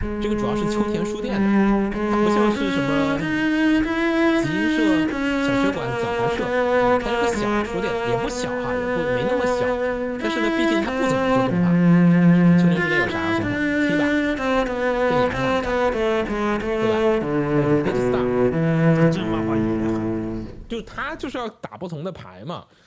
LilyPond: \new Staff \with { instrumentName = "cello" } { \time 4/4 \tempo 4 = 94 gis2 g4 gis4 | cis'4 dis'4 e'4 dis'4 | cis'4 ais4 b4 ais8 gis8 | ais4 b2. |
e'4 c'4 f2 | f'8 e'8 d'4. c'8 b4 | c'8 b8 a8 gis8 a4 d4 | b,4 e4 a,2 | }